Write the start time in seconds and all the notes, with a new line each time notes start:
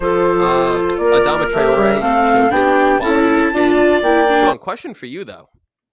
0.00 F3 F4 A4 C5
0.97 A#3 A#4 D5
1.52 A3 G4 E5
1.76 G3
1.99 A3 C4 A4 F5
2.49 B3 D4 G4 G5
2.99 C#4 E4 A4 A5
3.53 D4 F4 D5
4.02 A#3 E4 G5
4.28 D4